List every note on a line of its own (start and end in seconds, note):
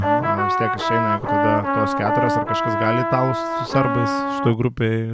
0.02 0.22 D4
0.22 0.37 E4
0.37 0.78 F#4
0.79 1.20 E4
1.27 1.62 D4
1.62 2.03 C#4
2.07 2.46 D4
2.46 3.69 E4
3.71 4.53 C#4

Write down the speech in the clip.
Mhm. Mhm. Vis tiek išeina, jeigu tada tos keturios ar kažkas gali italus su serbais šitoj grupėje